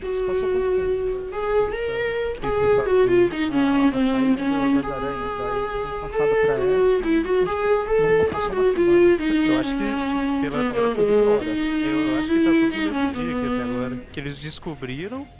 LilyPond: \new Staff \with { instrumentName = "viola" } { \time 4/4 \tempo 4 = 137 fis'2. gis'4 | ais'4. gis'4 fis'8 f'8 dis'8 | cis'4 c'4 cis'4 gis'4~ | gis'2 a'4 fis'4 |
e'8 fis'8 gis'4 a'4 gis'8 fis'8 | f'4 dis'4 cis'2 | b8 ais8 gis4 dis'2 | e'4 dis'8 cis'8 b2 | }